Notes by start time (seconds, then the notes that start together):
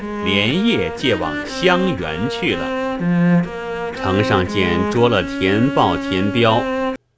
0.00 G#3
0.50 A#3
1.00 D#4
1.22 D4
1.48 C4
1.99 A#3
2.50 C4
2.99 F3
3.44 A#3
3.95 C4
4.46 G#3
4.96 C#4
6.46 C4